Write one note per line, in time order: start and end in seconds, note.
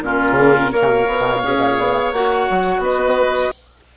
0.00 0.70 A#2
0.00 0.71 C#4
0.00 0.71 F4
0.00 0.73 A#4
0.71 1.07 A#3
0.71 1.41 A#4
0.71 2.81 C#5
0.71 2.12 F5
1.07 1.42 B3
1.42 1.77 C#4
1.42 2.13 G#4
1.79 2.12 B3
2.12 2.47 A#3
2.12 3.51 F#4
2.12 2.82 F#5
2.50 2.78 F#3
2.78 3.48 B3
2.78 3.51 B4
2.78 3.51 D#5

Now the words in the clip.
더 이상 간절할래야 간절할 수가 없지.